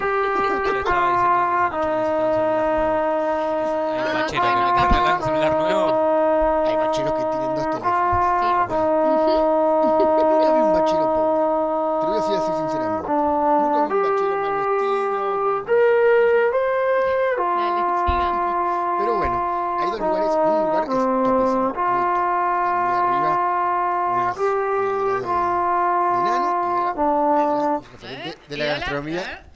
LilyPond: \new Staff \with { instrumentName = "trombone" } { \time 4/4 \tempo 4 = 69 g'4 f'4 dis'2~ | dis'4 f'4 dis'2~ | dis'4 f'4 dis'2~ | dis'2. d'4 |
g'2 ais'4 c''4 | f'2. dis'4 | c'4 f'2. | g'4 f'2 d'4 | }